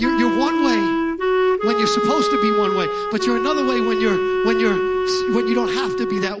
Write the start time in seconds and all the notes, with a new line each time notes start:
0.01 E4
1.17 F#4
1.58 G#4
3.16 F#4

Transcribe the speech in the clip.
you're, you're one way when you're supposed to be one way, but you're another way when you're, when you're, when you don't have to be that